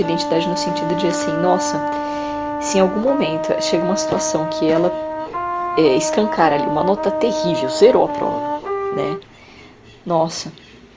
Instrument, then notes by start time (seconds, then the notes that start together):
trombone
0.00 D4
3.07 D#4
5.33 F4
5.84 D#4
6.40 D4
6.94 D#4
8.05 D4
8.65 G4